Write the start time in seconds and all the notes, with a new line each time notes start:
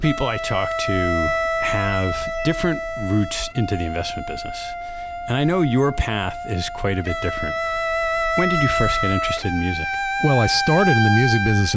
0.03 E5
3.53 F5
7.04 E5
9.41 G5